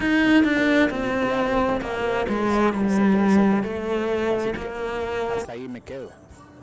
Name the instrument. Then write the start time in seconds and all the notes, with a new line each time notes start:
cello
0.00 D#4
0.44 D4
0.90 C4
1.81 A#3
2.29 G#3
2.73 G3
3.63 A3
4.56 A#3